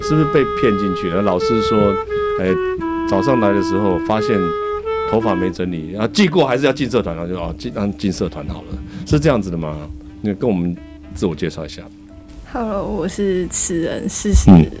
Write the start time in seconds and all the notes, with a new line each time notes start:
0.00 G#4
1.37 A4
2.07 G#4
2.45 F#4
2.77 E4
4.13 G#4
4.82 A4
5.17 E4
5.51 D4